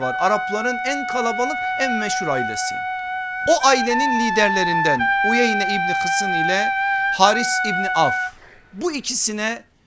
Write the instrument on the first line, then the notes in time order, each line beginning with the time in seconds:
trumpet
0.00 F#5
3.60 G5
3.88 A5
4.98 G5
7.21 F#5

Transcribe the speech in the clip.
var. Arapların en kalabalık en meşhur ailesi. O ailenin liderlerinden Uyeyne İbni Kısın ile Haris İbni Af bu ikisine